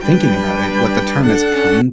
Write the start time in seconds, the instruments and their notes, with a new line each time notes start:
0.00 cello G3, viola D4, violin B4 G5
1.21 cello D4, violin A4 F#5
1.51 viola C#4